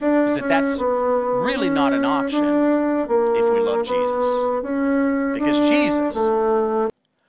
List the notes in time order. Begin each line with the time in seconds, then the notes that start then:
0.00 D4
0.38 C#4
0.77 B3
1.54 C#4
2.31 D4
3.08 A#3
3.86 B3
4.62 C#4
5.38 D4
6.14 A3